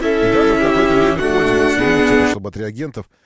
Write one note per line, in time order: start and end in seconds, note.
0.00 1.18 C#4
0.00 1.18 E4
0.00 0.60 A4
0.00 1.17 E5
0.60 1.18 G4
1.17 1.77 A3
1.17 2.34 D4
1.17 1.77 F#4
1.17 2.34 F#5
1.77 2.34 B3
1.77 2.34 G#4